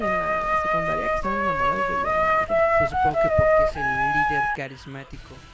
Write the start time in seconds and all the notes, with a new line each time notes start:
0.00 D#5
1.22 C#5
2.04 D#5
2.48 E5
2.91 F#5
3.13 E5
3.29 D#5
3.74 G#5